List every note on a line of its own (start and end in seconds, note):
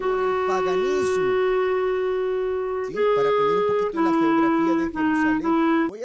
0.00 2.92 F#4
2.93 3.91 G#4
3.93 4.91 E4
4.91 5.40 D#4
5.40 5.89 E4